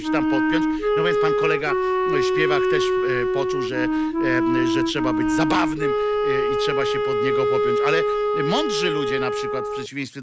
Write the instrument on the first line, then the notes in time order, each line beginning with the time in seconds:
clarinet
0.00 D#4
0.78 G#4
1.65 F#4
3.70 D#4
4.11 E4
4.92 D#4
5.76 G#4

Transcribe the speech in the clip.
się tam podpiąć. No więc pan kolega śpiewak też poczuł, że, że trzeba być zabawnym i trzeba się pod niego popiąć. Ale mądrzy ludzie na przykład w przeciwieństwie